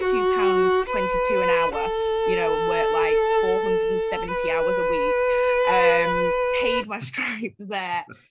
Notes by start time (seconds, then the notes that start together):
0.00 F#4
0.86 B4
1.72 A4
4.27 B4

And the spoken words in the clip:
two pound twenty two an hour, you know, and worked like four hundred and seventy hours a week. Um, paid my stripes there